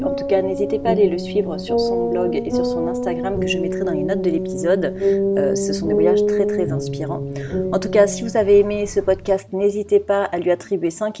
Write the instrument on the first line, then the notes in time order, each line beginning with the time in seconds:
tuba
0.00 C#4
0.85 F#3
1.68 A#3
2.50 B3
3.34 F#3
4.99 G3
5.85 G#3
6.66 C#3
7.51 F#3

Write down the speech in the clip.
En tout cas, n'hésitez pas à aller le suivre sur son blog et sur son Instagram que je mettrai dans les notes de l'épisode. Euh, ce sont des voyages très très inspirants. En tout cas, si vous avez aimé ce podcast, n'hésitez pas à lui attribuer 5